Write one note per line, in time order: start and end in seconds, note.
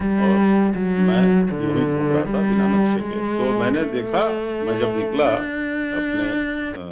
0.00 0.73 G3
0.74 1.49 F#3
1.50 2.25 D3
2.25 2.99 G3
2.99 3.74 G#3
3.76 5.24 A3
5.24 6.74 D4